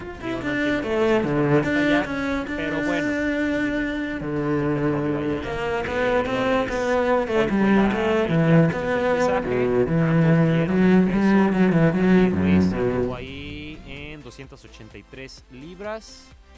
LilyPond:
\new Staff \with { instrumentName = "cello" } { \time 4/4 \tempo 4 = 146 f'8 e'8 d'4 a4 d4 | d'4 cis'4 d'2~ | d'2~ d'16 d4.~ d16~ | d4~ d16 ais4 b4 c'8.~ |
c'16 b4. a8 g4 a8.~ | a16 e4 b4.~ b16 b,4 | e2 fis4 g4 | fis8 e8 fis4 fis,4 b,4 | }